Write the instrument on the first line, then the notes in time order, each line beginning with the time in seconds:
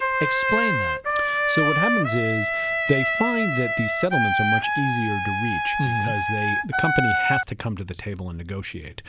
trumpet
0.00 C5
1.04 D5
2.04 E5
4.10 G5
4.61 G#5
6.71 F#5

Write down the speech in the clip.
Explain that. So what happens is they find that these settlements are much easier to reach Mm-hmm. because they the company has to come to the table and negotiate.